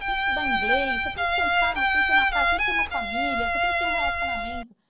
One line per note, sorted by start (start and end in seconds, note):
0.00 1.15 G5
1.17 1.74 F5
1.74 2.32 G5
2.32 2.58 F5
2.58 2.87 G#5
2.90 4.63 F5